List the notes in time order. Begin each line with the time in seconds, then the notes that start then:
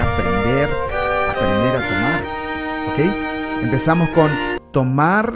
0.00 A#3 A#4 D5 F5
0.68 C5
0.88 B3 G4 D5 G5
1.33 C4 C5 D#5
1.76 D4 F4 A#4 F5
2.23 D#4 G5
3.92 G#5
4.12 D4 F4 A#5